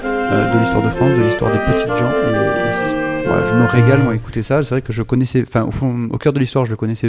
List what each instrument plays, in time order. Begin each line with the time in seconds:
0.00 tuba G#3, viola C4, oboe C5, clarinet F5
0.28 tuba G3
0.48 tuba F3, oboe A#4
0.70 tuba E3
0.93 tuba F3, viola F4, oboe A4, clarinet C5
1.16 tuba F#3, clarinet D5
1.39 tuba G3, viola A#3, oboe G4, clarinet D#5
1.62 tuba A3, viola C4
1.86 tuba A#3, viola D4, oboe F4, clarinet D5
2.09 tuba A3, viola C4
2.31 tuba G3, viola A#3, oboe G4
2.54 tuba F3
2.76 tuba D#3, clarinet C5
3.23 tuba F3, viola A3, oboe F4
3.71 tuba A#2, viola D4, clarinet A#4